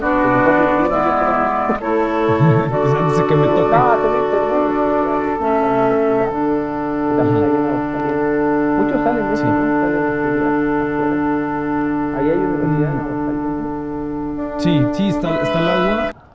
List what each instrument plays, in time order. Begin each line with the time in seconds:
0.00 bassoon B3, clarinet D4, oboe F#4, flute D5
0.88 bassoon G#3, clarinet B3, oboe E4
1.79 bassoon A3, clarinet E4, oboe A4, flute C#5
2.68 bassoon D3, clarinet F#4, flute D5
4.49 bassoon D4
5.38 bassoon A3, clarinet C#4, flute E5
6.28 bassoon D3, clarinet D4, flute F#5
14.35 bassoon D4
15.22 bassoon G#3, oboe B4, flute E5